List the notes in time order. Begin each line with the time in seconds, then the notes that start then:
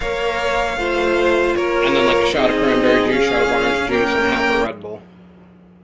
0.00 A#3 A#4 C#5 F5
0.76 A3 F4 C5
1.55 A#3 A#4 C#5
2.32 C4 D#4 G#4 D#5
3.11 C#4 F5
3.87 A#3 A#4 G5